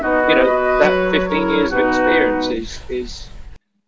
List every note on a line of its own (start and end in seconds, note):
0.00 0.82 B3
0.00 0.21 D#4
0.00 0.44 F#4
0.00 0.87 D#5
0.24 0.45 E4
0.45 1.29 F#4
0.45 1.29 B4
0.82 1.67 F#3
0.82 1.72 C#5
1.29 1.71 E4
1.29 1.69 A#4
1.69 2.55 B2
1.69 2.56 D#4
1.69 2.54 F#4
1.69 2.56 B4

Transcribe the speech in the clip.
you know, that 15 years of experience is, is,